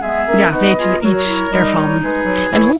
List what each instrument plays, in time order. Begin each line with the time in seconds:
0.00 bassoon G#3, clarinet B3, oboe G#4, flute E5
0.26 bassoon A#3, clarinet C#4
0.49 bassoon B3, clarinet D#4, oboe F#4, flute D#5
0.78 clarinet F4, oboe G#4
0.99 bassoon F#3, clarinet F#4, oboe A#4, flute C#5
1.25 clarinet E4
1.50 bassoon G3, clarinet D#4, flute D#5
1.75 flute C#5
2.02 bassoon G#3, oboe G#4, flute B4
2.24 bassoon F#3
2.50 bassoon E3, clarinet E4, flute C#5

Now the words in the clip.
ja, weten we iets daarvan. En hoe